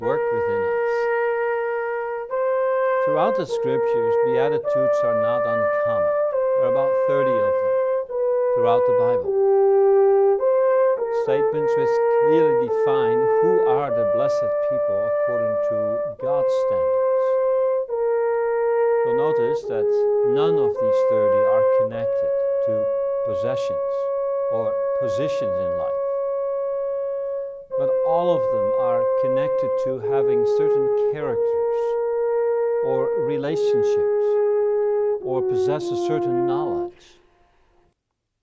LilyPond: \new Staff \with { instrumentName = "horn" } { \time 4/4 \tempo 4 = 52 ais'2 c''4 ais'4 | d''4. c''4. b'4 | g'4 c''8 ais'16 a'16 ais'4 a'4 | d''2 c''4. ais'8~ |
ais'4 gis'4 c''4 cis''4~ | cis''1 | c''2 gis'4 ais'4~ | ais'4 gis'4. fis'8 f'4 | }